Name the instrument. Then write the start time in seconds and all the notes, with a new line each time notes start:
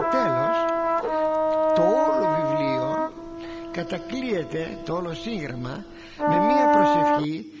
trombone
0.00 E4
1.04 D#4
3.10 E4
6.18 D4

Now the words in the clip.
τέλος το όλο βιβλίο κατακλείεται το όλο σύγγραμμα με μία προσευχή